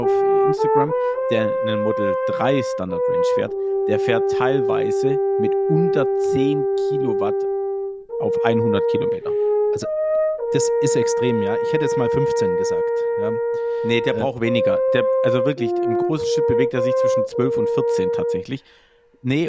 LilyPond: \new Staff \with { instrumentName = "horn" } { \time 4/4 \tempo 4 = 104 g'4 a'8 b'8 c''2~ | c''4 b'4 g'2~ | g'1~ | g'2 ais'2 |
gis'4 dis''4 ais'2~ | ais'1~ | ais'4 c''2 f'4 | ais'4 c''4 ais'2 | }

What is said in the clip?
auf Instagram, der einen Model 3 Standard Range fährt. Der fährt teilweise mit unter 10 Kilowatt auf 100 Kilometer. Also das ist extrem, ja. Ich hätte jetzt mal 15 gesagt. Ja. Nee, der äh, braucht weniger. Der, also wirklich, im großen Schritt bewegt er sich zwischen 12 und 14 tatsächlich. Nee,